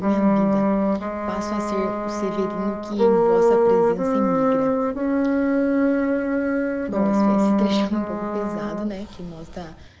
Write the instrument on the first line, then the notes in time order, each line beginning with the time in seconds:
bassoon
0.00 G3
0.99 G#3
2.97 A#3
3.96 C4
4.94 C#4
6.92 G3
7.90 G#3